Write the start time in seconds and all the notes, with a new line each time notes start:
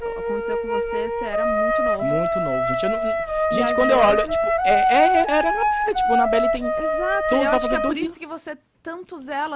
0.00 A#4
1.30 D#5
1.97 E5
3.26 D#5
4.27 E5
4.57 F#5
5.24 G#5
5.93 F#5
6.23 E5
6.60 D#5